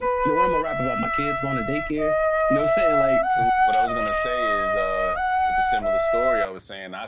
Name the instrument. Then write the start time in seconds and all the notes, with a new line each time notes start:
flute
0.00 B4
0.63 E5
1.96 D#5
2.58 E5
3.23 F#5
3.87 D#5
5.15 F#5
5.81 E5